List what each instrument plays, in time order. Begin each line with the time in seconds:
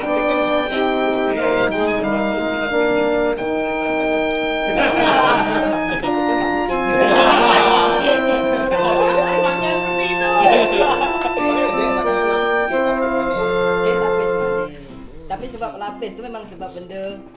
0.00 bassoon B3, horn D4, saxophone D5, oboe G5
0.69 bassoon C4, horn D#4, saxophone G4
1.36 bassoon A#3, saxophone C5, oboe F5
1.70 bassoon G#3, saxophone G#4, oboe G5
1.86 oboe G#5
2.01 bassoon G3, saxophone A#4, oboe F5
2.37 bassoon G#3
2.70 bassoon A#3, horn D4
3.37 bassoon D#3, horn D#4, oboe G5
5.33 bassoon D#4
5.71 oboe G#5
6.02 bassoon D4, horn F4, oboe A#5
6.67 bassoon C4, saxophone C5, oboe G#5
7.36 bassoon A#3, saxophone D5, oboe G5
8.03 bassoon C4, horn E4, saxophone C5
8.70 bassoon F3, horn F4, oboe A5
10.68 bassoon F4
11.03 bassoon E4
11.36 bassoon D4, saxophone D5
11.71 bassoon C4
12.02 bassoon A#3, oboe G5
12.67 bassoon C4, horn E4, saxophone C5
13.01 oboe F5
13.35 bassoon F3, horn A4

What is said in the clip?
aku kan likat ke? Eh, bermaksud kek lapis lagi ni asal dari Kelantan lah. itu, enggak mungkin. Memangnya seperti itu. Okey, dia maknanya lap, kek lapis manis. Kek lapis manis. Tapi sebab lapis tu memang sebab benda